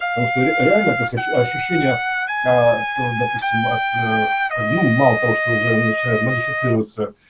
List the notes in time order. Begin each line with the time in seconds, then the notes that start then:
0.00 F5
1.16 F#5
2.27 G#5
3.41 G5
4.50 D#5